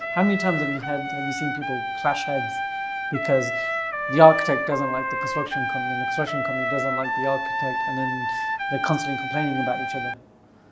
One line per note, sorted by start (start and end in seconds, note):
0.00 0.78 E5
0.82 1.60 F#5
1.61 3.13 G5
3.13 3.91 E5
3.91 4.69 D5
4.70 5.48 C5
5.50 6.26 G5
6.26 7.03 E5
7.03 8.58 A5
8.58 10.14 G5